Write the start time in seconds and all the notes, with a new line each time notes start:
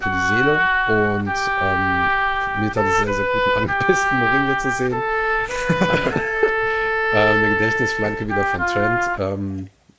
0.01 F#4
1.26 G4
2.75 A4
3.06 B4
3.67 G4
4.91 A4
5.49 B4
6.11 A4
8.29 G4
8.57 F4